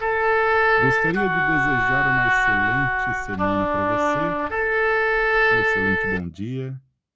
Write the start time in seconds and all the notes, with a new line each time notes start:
0.00 A4
1.14 F#4
3.38 D4
4.50 A4